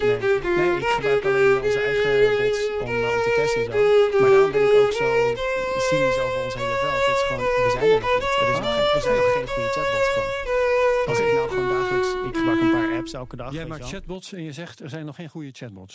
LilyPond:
\new Staff \with { instrumentName = "violin" } { \time 4/4 \tempo 4 = 146 gis'8 g'8 f'4 ais'8 gis'8 g'4 | gis'2. ais'4~ | ais'4 gis'4 g'4 gis'4 | ais'4 c''2. |
cis''2 b'4 a'8 b'8 | cis''4 d''4 b'4 cis''4~ | cis''4. b'4. ais'4 | fis'2 e'2 | }